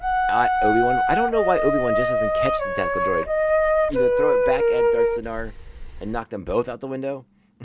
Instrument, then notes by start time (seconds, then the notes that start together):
flute
0.00 F#5
1.31 D#5
2.59 C#5
3.25 D#5
3.93 B4
4.56 A#4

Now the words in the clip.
at Obi Wan. I don't know why Obi Wan just doesn't catch the tactical droid, either throw it back at Darth Dinar and knock them both out the window,